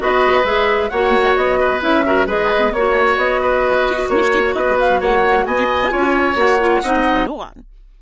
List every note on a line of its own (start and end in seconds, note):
0.00 0.43 B3
0.00 0.44 F#4
0.00 0.90 B4
0.00 0.45 D#5
0.43 0.89 G#3
0.43 0.90 G#4
0.43 0.89 E5
0.89 1.37 A#3
0.89 1.80 F#4
0.89 1.59 C#5
0.89 1.34 F#5
1.36 1.82 B3
1.36 1.81 D#5
1.59 2.05 B4
1.80 2.26 C#4
1.80 2.03 E4
1.80 2.28 E5
2.05 2.27 F#4
2.05 2.26 A#4
2.26 2.71 G#3
2.26 2.72 G#4
2.26 2.71 B4
2.26 2.72 D#5
2.72 3.16 A#3
2.72 5.89 F#4
2.72 3.18 C#5
2.72 3.41 C#5
3.16 4.07 B3
3.16 4.09 D#5
3.41 4.09 B4
4.09 4.54 A#3
4.09 4.54 C#5
4.09 4.55 C#5
4.55 5.00 B3
4.55 5.00 B4
4.55 4.78 D#5
4.79 5.02 F5
5.00 5.46 A#3
5.00 5.45 C#5
5.00 5.45 F#5
5.45 5.91 B3
5.45 5.91 D#5
5.45 6.36 G#5
5.89 6.35 C#4
5.89 6.34 F4
5.89 6.82 C#5
6.35 6.80 A#3
6.35 6.58 F#4
6.35 7.27 F#5
6.59 6.82 F4
6.82 7.27 C4
6.82 7.27 D#4
6.82 7.27 D#5